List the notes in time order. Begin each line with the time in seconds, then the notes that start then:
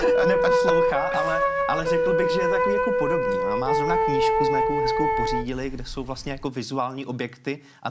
0.00 B4
0.92 C#5
1.83 B4
3.65 A4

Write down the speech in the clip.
neposlouchá, ale, ale řekl bych, že je takový jako podobný. Ona má zrovna knížku, jsme jakou hezkou pořídili, kde jsou vlastně jako vizuální objekty a